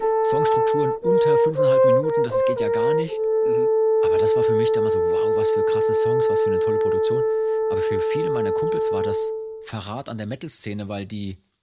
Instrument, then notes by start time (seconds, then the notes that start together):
horn
0.00 A4
1.02 A#4
1.55 C5
2.03 A#4
2.31 C5
2.56 A#4
3.08 A4